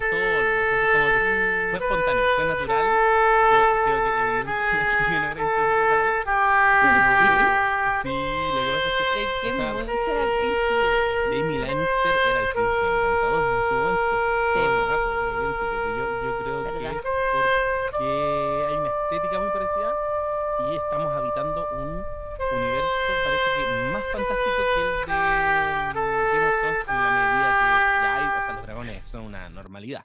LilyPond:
\new Staff \with { instrumentName = "oboe" } { \time 4/4 \tempo 4 = 67 a'2 b'4 a'4~ | a'4 gis'4 a'4 g'4~ | g'4 c''2 ais'4~ | ais'4 c''4 ais'2~ |
ais'2. c''4 | d''1~ | d''4 c''2 b'4 | g'4 a'4 g'2 | }